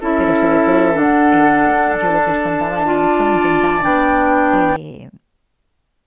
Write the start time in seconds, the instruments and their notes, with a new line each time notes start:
0.00 bassoon C#4, clarinet E4, oboe A4, flute E5
0.92 clarinet D4, bassoon D4, flute F#5
1.93 flute A5
2.85 clarinet F4, oboe D5
3.80 bassoon B3, clarinet D4, flute G5